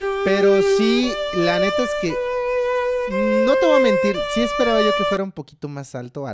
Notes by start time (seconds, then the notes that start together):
0.00 G4
1.03 D5
2.08 B4
3.10 C5
4.14 D5